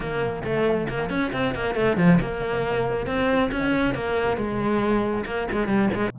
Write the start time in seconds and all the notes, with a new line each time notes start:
0.00 A#3
0.43 A3
0.88 A#3
1.09 C#4
1.33 C4
1.54 A#3
1.75 A3
1.96 F3
2.21 A#3
3.06 C4
3.51 C#4
3.94 A#3
4.37 G#3
5.25 A#3
5.51 G#3
5.67 G3
5.94 G#3